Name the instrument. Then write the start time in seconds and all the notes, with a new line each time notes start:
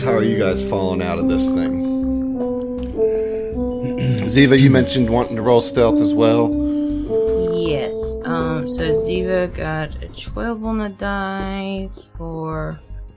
tuba
0.00 G3
1.19 C4
2.35 B3
2.95 A3
3.54 B3
4.71 C#4
5.87 D4
7.07 A3
8.24 B3
8.83 A3